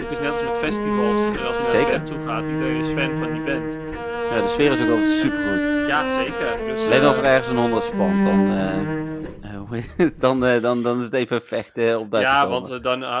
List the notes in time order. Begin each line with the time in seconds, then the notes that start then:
0.00 A#3
0.68 G#3
1.35 A#3
1.95 D#3
3.94 A#3
4.61 D#4
5.27 D4
5.95 C4
6.28 A#3
6.58 A3
7.26 A#3
7.92 G3
8.58 D#3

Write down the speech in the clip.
Het is net als met festivals, eh, als je naar Zeker. een band toe gaat. Iedereen is fan van die band. Ja, de sfeer is ook altijd supergoed. Ja, zeker. Dus, Alleen als er ergens een hond spant, dan, dan, dan, dan is het even vechten om daar te ja, want dan